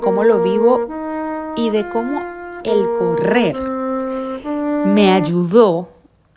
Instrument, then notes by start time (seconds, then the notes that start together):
bassoon
0.00 A#3
0.87 D#4
1.75 F4
2.66 A#3
3.51 C4
4.43 D4